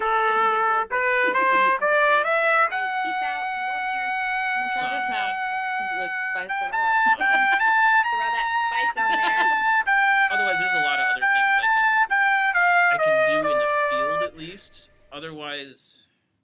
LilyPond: \new Staff \with { instrumentName = "trumpet" } { \time 4/4 \tempo 4 = 134 a'2 b'4 c''4 | d''4 e''4 fis''2~ | fis''1~ | fis''2~ fis''8 g''8 a''4 |
g''4 a''4 ais''2 | a''2 g''4 fis''4~ | fis''4 g''4 a''4 g''4 | f''4 dis''4 d''2 | }